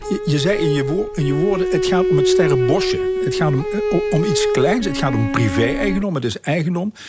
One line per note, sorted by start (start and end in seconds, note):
0.01 1.19 G#4
1.19 3.59 F#4
3.59 4.79 G#4
4.79 5.99 C#4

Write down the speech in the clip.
je, zei in je, in je woorden, het gaat om het sterrenbosje. Het gaat om, uh, om iets kleins, het gaat om privé-eigendom, het is eigendom.